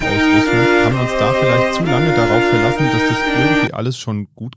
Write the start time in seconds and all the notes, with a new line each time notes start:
0.00 D#4 A#4 G5
0.45 D4 F4 F5
0.90 C4 G4 C5 D#5
1.84 D4 F4 A#4 F5
2.75 D#4 G5
3.26 D4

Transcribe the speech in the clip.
aus Russland. Haben wir uns da vielleicht zu lange darauf verlassen, dass das irgendwie alles schon gut